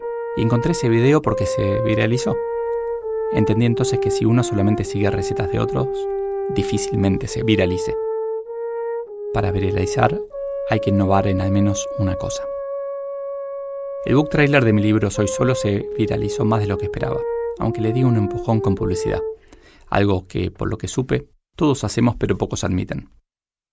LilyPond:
\new Staff \with { instrumentName = "horn" } { \time 4/4 \tempo 4 = 99 ais'2 c''4. ais'8~ | ais'4 a'4 g'4 f'4 | g'1 | a'2 ais'4 gis'4~ |
gis'4 cis''2.~ | cis''1~ | cis''4 c''4 gis'2 | ais'4 f'4. g'8 a'4 | }